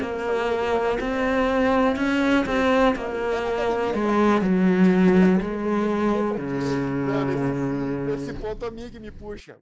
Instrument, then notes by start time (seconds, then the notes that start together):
cello
0.00 A#3
1.00 C4
1.96 C#4
2.45 C4
2.96 A#3
3.94 G#3
4.41 F#3
5.40 G#3
6.37 C#3